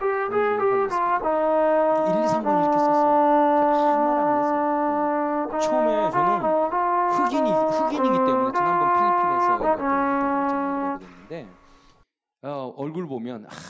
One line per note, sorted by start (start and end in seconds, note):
0.00 0.31 G4
0.31 0.58 G#4
0.58 0.89 G4
0.90 1.20 F4
1.23 2.43 D#4
2.43 5.49 D4
5.52 6.12 D#4
6.12 6.40 F4
6.40 6.70 D#4
6.70 7.32 F4
7.32 7.93 D#4
7.96 8.53 C4
8.53 9.60 F4
9.62 9.77 D#4
9.78 11.00 C#4